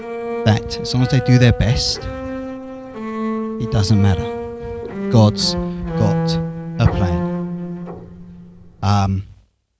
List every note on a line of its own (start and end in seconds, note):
0.00 0.97 A#3
0.97 1.95 B3
1.98 2.94 C4
2.94 3.92 A3
3.92 4.90 A#3
4.90 5.40 G3
5.40 5.88 F3
5.88 6.86 E3
6.89 7.88 F3